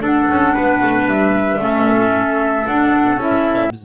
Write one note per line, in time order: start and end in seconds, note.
0.00 1.59 D4
0.00 0.27 D4
0.00 0.54 A4
0.00 1.08 F#5
0.29 0.55 C#4
0.54 0.81 B3
0.54 1.60 B4
0.81 1.06 A3
1.06 1.58 G3
1.06 2.66 E5
1.58 2.64 A3
1.58 2.65 C#4
1.58 3.70 A4
2.66 3.19 D4
2.66 3.16 D4
2.66 3.19 F#5
3.16 3.70 C#4
3.16 3.70 E4
3.16 3.70 E5